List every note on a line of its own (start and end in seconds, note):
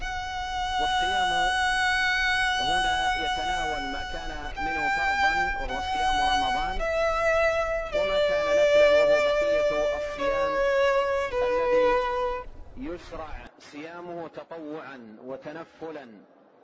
0.00 4.53 F#5
4.55 5.68 G5
5.68 6.79 F#5
6.79 7.91 E5
7.91 10.18 D5
10.18 11.31 C#5
11.31 12.44 B4